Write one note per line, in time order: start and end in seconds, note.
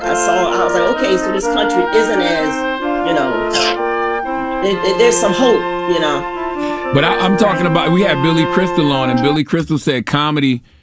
0.00 0.47 A3
0.00 0.92 F4
0.00 0.46 C5
0.00 0.47 F5
0.46 0.93 A#3
0.46 1.17 A#4
0.46 0.92 D5
0.92 1.41 C4
0.92 1.39 D#4
0.92 1.39 D#5
1.21 1.41 A4
1.40 1.88 A#3
1.40 1.87 D4
1.40 2.33 A#4
1.40 1.86 F5
1.86 2.78 D#4
1.86 2.12 D#4
1.86 2.79 G5
2.12 2.36 D4
2.33 2.79 C4
2.33 3.03 C5
2.78 3.26 D4
2.78 4.18 F4
2.78 3.29 F5
3.03 3.50 A#4
3.29 3.76 A3
3.29 3.53 D#5
3.53 3.74 C5
3.53 3.75 F5
3.74 4.23 A#3
3.74 4.21 D5
3.74 4.68 G5
4.22 4.68 C4
4.22 4.69 E4
4.22 6.58 C5
4.68 6.08 F3
4.68 7.51 F4
4.68 7.02 A5
6.08 6.32 F4
6.34 6.54 E4
6.54 6.78 D4
6.54 7.49 D5
6.83 7.02 C4
7.02 7.48 A#3
7.02 7.96 G5
7.48 7.94 C4
7.48 7.97 E4
7.48 9.36 C5
7.97 8.90 F3
7.97 8.91 F4
7.97 8.92 A5
8.90 9.36 C4
8.90 9.36 D#4
8.90 9.36 G5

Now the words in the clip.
I saw. I was like, okay, so this country isn't as you know. It, it, there's some hope, you know. But I, I'm talking about we had Billy Crystal on, and Billy Crystal said comedy